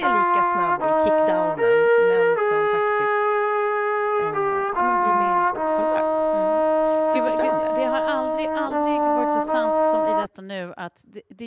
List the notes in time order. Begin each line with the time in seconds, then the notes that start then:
0.02 F4
0.80 D#4
1.57 A#4
2.36 G#4
4.33 G4
4.75 F4
5.54 D#4
8.70 D4
9.46 D#4